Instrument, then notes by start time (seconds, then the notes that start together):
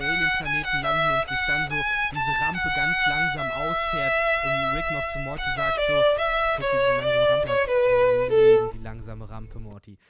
violin
0.00 F#5
0.45 G#5
0.64 F#5
0.83 E5
1.27 F#5
1.70 G#5
2.14 A5
2.53 F#5
3.37 E5
5.38 F#5
5.57 E5
5.77 D5
6.18 E5
6.60 C#5
7.01 D5
7.47 C#5
7.67 B4
8.29 A4